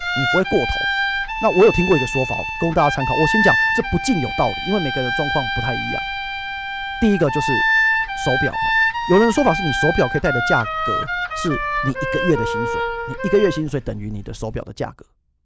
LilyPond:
\new Staff \with { instrumentName = "oboe" } { \time 4/4 \tempo 4 = 141 f''4 g''2 a''4~ | a''2~ a''8 g''8 a''4~ | a''4 g''2.~ | g''1~ |
g''4 a''2 g''4 | a''4 ais''4 g''2 | f''4 dis''4 f''8 dis''8 d''4 | c''4 ais'2 c''4 | }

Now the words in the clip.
你不会过头。那我有听过一个说法，供大家参考。我先讲，这不尽有道理，因为每个人的状况不太一样。第一个就是手表，有人的说法是你手表可以戴的价格是你一个月的薪水，你一个月薪水等于你的手表的价格。